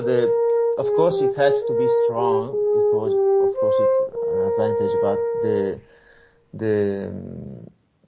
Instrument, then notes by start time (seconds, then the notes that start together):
horn
0.00 A#4
0.79 G#4
1.07 G4
1.35 G#4
1.60 A#4
2.16 G4
2.49 G#4
3.01 G4
3.54 C5
4.13 A#4